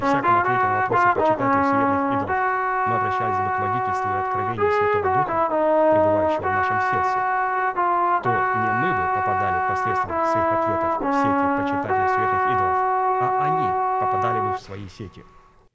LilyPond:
\new Staff \with { instrumentName = "trombone" } { \time 4/4 \tempo 4 = 131 cis'8 f'8 fis'4 f'8 dis'8 cis'4~ | cis'4 fis'2.~ | fis'2 gis'4 fis'8 e'8 | dis'2 fis'2~ |
fis'4 f'4 fis'2~ | fis'2 e'2 | cis'2 fis'2~ | fis'1 | }